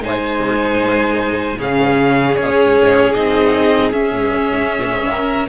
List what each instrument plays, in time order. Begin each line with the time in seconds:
0.00 cello G#3, viola D#4, violin C5 G#5
1.58 cello C#3, viola C#4, violin G#4 F5
2.35 cello C#4, viola G#4, violin C#5
3.13 cello C4, viola D#4, violin D#5
3.91 cello C#4, viola C#4, violin E5
5.11 violin A#4